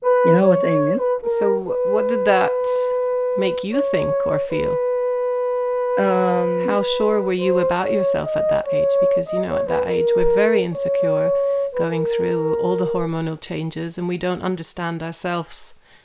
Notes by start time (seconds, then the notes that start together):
0.02 B4
0.40 C#5
0.98 B4
1.22 A#4
1.65 B4
3.70 C#5
4.49 B4
7.38 C5
7.80 C#5
8.23 D#5
8.64 C#5
9.26 D#5
9.48 C#5
9.67 B4
9.86 A#4
10.71 C#5
11.72 B4
11.89 A#4